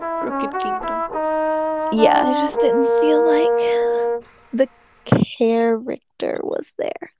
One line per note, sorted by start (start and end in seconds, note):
0.00 0.28 E4
0.28 0.53 C#4
0.53 0.81 F#4
0.82 1.10 E4
1.13 1.96 D#4
1.96 2.52 D4
2.53 4.21 A#3